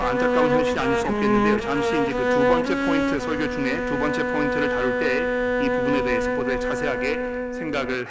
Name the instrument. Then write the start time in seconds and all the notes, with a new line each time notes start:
cello
0.00 B3
0.77 A#3
1.08 G#3
1.59 A#3
2.11 B3
2.64 C#4
3.18 B3